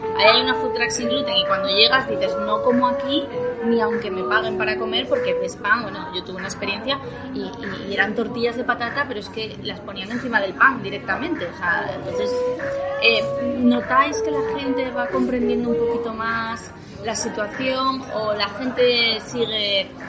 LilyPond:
\new Staff \with { instrumentName = "horn" } { \time 4/4 \tempo 4 = 119 a'2 d''2 | cis''2~ cis''8 b'8 ais'4 | fis'2 b'4 a'4~ | a'1~ |
a'1~ | a'1 | b'4 cis''2 d''8 e''8 | a'4 b'8 cis''8 fis'8 gis'8 ais'4 | }